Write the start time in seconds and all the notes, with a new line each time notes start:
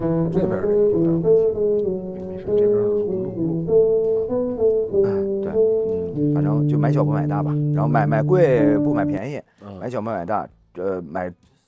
0.00 E3
0.34 F#3
0.61 G#3
0.92 E3
1.23 A3
1.54 G#3
1.83 F#3
2.46 G#3
3.06 F#3
3.35 E3
3.67 A3
4.29 B3
4.58 A3
4.92 G3
5.52 A3
6.13 D3
8.56 D4